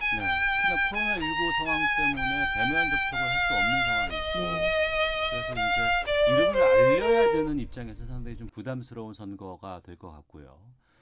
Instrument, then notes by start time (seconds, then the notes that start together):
violin
0.00 G#5
0.20 G5
0.94 G#5
1.20 A#5
1.65 G#5
2.16 G5
3.12 F5
4.10 D#5
5.55 F5
6.06 D5
6.53 C5
6.99 A#4